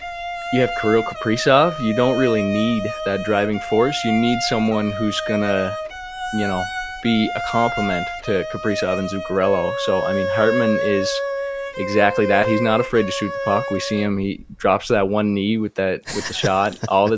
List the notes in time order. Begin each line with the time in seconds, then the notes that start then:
0.00 F5
1.14 D#5
3.53 F5
4.71 D#5
5.90 F#5
7.04 F5
8.23 D#5
9.40 C#5
11.73 C5
12.94 C#5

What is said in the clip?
you have Kirill Kaprizov. You don't really need that driving force. You need someone who's gonna, you know, be a complement to Kaprizov and Zuccarello. So I mean, Hartman is exactly that. He's not afraid to shoot the puck. We see him; he drops that one knee with that with the shot all the